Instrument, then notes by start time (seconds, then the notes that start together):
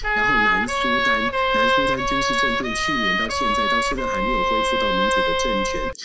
oboe
0.03 G#4
0.67 C#5
1.32 C5
1.97 C#5
2.63 D#5
3.28 C#5
3.97 C5